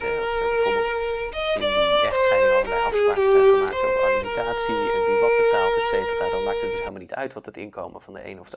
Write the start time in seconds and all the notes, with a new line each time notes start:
0.00 A#4
1.33 D#5
1.60 D5
2.11 C5
2.65 A#4
2.92 G#4
3.15 G4
3.71 C5
4.23 A#4